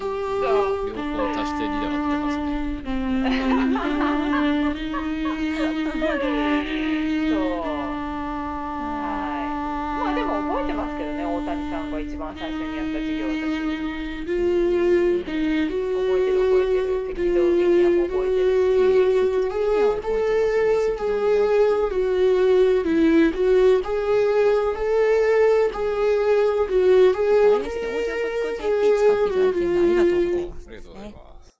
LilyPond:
\new Staff \with { instrumentName = "viola" } { \time 4/4 \tempo 4 = 63 g'4 d'2 c'4 | d'4 dis'4. d'8 dis'4 | d'1~ | d'4 dis'2 f'4 |
dis'8 fis'4. f'4 fis'4~ | fis'8 gis'8 a'4 gis'4 fis'4 | e'8 fis'8 gis'4 a'4 gis'4 | fis'8 gis'8 ais'4 gis'8. fis'16 f'4 | }